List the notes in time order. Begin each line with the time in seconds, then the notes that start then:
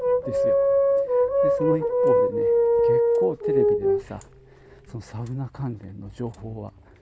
0.00 B4
0.23 C#5
1.07 B4
1.27 C#5
1.57 B4
1.80 A#4
1.89 B4
2.31 A#4
3.40 G#4
3.80 G4